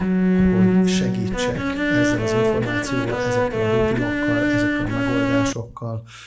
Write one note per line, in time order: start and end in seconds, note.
0.00 1.31 F#3
1.33 1.55 B3
1.57 1.76 C#4
1.76 2.18 D4
2.18 2.62 A3
2.66 2.86 D4
2.86 3.08 C#4
3.10 3.51 B3
3.51 3.95 A3
3.97 4.86 D4
4.90 5.53 C#4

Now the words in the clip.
hogy segítsek ezzel az információval, ezekkel a rutinokkal, ezekkel a megoldásokkal